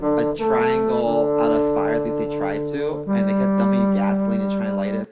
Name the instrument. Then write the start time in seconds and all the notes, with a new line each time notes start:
bassoon
0.00 D3
0.38 A3
1.03 D3
3.05 G3